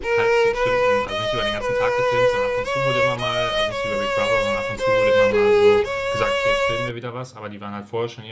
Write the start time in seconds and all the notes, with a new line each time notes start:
0.03 A#4
0.53 B4
1.08 D#5
1.60 B4
2.64 C#5
3.19 D#5
3.70 C#5
4.78 C5
5.31 G#4
5.84 C#5